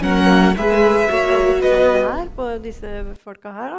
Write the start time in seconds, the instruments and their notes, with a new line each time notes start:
0.00 cello F#3, viola C#4, violin A#4 F#5
0.56 cello G#3, viola G#4, violin B4 E5
1.08 cello A#3, viola F#4, violin C#5
1.60 cello B3, violin B4 D#5